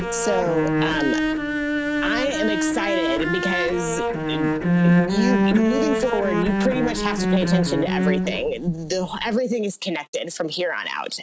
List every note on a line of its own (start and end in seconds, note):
0.00 0.45 A#3
0.45 0.91 D#3
0.91 1.36 D#4
1.36 2.29 D4
2.31 2.74 D#4
2.74 3.21 E4
3.23 3.68 F4
3.68 4.14 A#3
4.14 4.60 D#3
4.63 5.09 F3
5.09 5.55 G3
5.57 6.03 A3
6.03 6.23 A#3
6.23 6.46 G#3
6.47 6.70 G3
6.73 6.95 D#3
6.95 7.18 G#3
7.18 7.41 F#3
7.44 7.66 F3
7.66 7.85 C#3
7.85 8.32 F#3